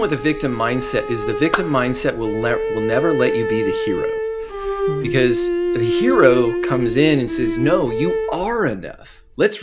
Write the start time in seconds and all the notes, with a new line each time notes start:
0.00 G#4
2.24 A4
4.49 G4
5.03 F4
7.27 E4
7.87 A4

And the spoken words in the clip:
with the victim mindset is the victim mindset will le- will never let you be the hero. Mm-hmm. Because the hero comes in and says, "No, you are enough. Let's